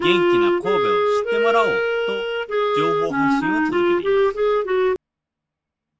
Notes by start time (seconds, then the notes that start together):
0.00 F4
0.62 G#4
1.24 A#4
2.48 G#4
3.09 C#4
3.40 D#4
3.70 F4
4.02 G4
4.34 G#4
4.64 F#4